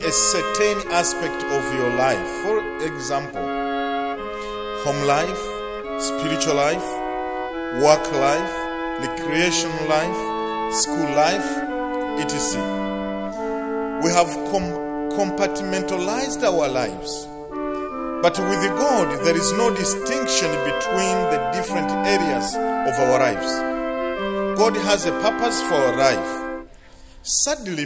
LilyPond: <<
  \new Staff \with { instrumentName = "flute" } { \time 4/4 \tempo 4 = 72 dis''4 cis''2. | f''4 dis''2 e''4 | fis''4 gis''2. | a''4 fis''2 e''4~ |
e''4 fis''2.~ | fis''4 d''2. | e''4 f''4 g''4 f''4 | e''4 d''4 c''2 | }
  \new Staff \with { instrumentName = "oboe" } { \time 4/4 c''4 gis'2. | cis''4 c''2 cis''4 | b'1 | cis''4 a'4 b'2 |
a'1~ | a'2 g'8 a'8 b'4 | c''2 b'4 a'4 | g'8 c''4 b'8 g'2 | }
  \new Staff \with { instrumentName = "clarinet" } { \time 4/4 gis'4 f'2. | gis'1 | fis'4 e'2.~ | e'4 d'2. |
cis'4 d'2.~ | d'4 fis'8 e'8 d'4 g'4~ | g'4 a'4 d'4 c'8 d'8 | e'8. f'16 g'8 d'8 e'2 | }
  \new Staff \with { instrumentName = "bassoon" } { \time 4/4 gis4 cis2. | cis'4 gis2 cis'4 | dis'4 e'2 e4 | a4 d'8 cis'8 b8 a8 g4 |
a4 d2.~ | d4 d'8 c'8 b4 g4 | c'8 b8 a4 g4 a8 b8 | c'4 g4 c'2 | }
>>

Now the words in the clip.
a certain aspect of your life. For example, home life, spiritual life, work life, recreation life, school life, etc. We have com- compartmentalized our lives. But with God, there is no distinction between the different areas of our lives. God has a purpose for our life. Sadly,